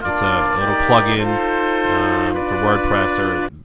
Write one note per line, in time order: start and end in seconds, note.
0.00 1.16 A#3
0.00 0.61 D4
0.00 0.58 F4
0.00 1.18 D5
0.58 1.18 D#4
0.58 1.16 G4
1.18 2.35 D#4
1.18 3.49 F4
1.18 2.33 A4
1.18 2.33 C5
2.33 3.49 D4
2.33 3.49 B4
2.33 3.49 D5